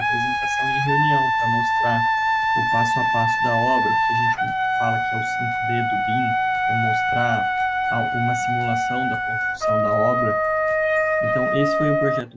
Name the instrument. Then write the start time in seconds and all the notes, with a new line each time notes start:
trumpet
0.00 G#5
0.87 A5
4.37 F#5
9.60 D#5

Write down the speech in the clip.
apresentação em reunião, para mostrar o passo a passo da obra, que a gente fala que é o 5D do BIM, que é mostrar uma simulação da construção da obra. Então, esse foi o projeto